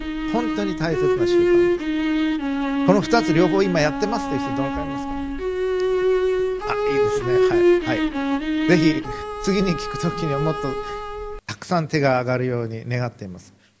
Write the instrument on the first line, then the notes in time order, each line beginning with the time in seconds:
viola
0.00 D#4
0.91 F#4
1.18 F4
1.79 D#4
2.39 C#4
3.02 D#4
3.61 C#4
5.38 F#4
6.60 G#4
7.21 F#4
7.51 F4
7.81 D#4
8.12 C#4
8.40 D#4
9.04 G#4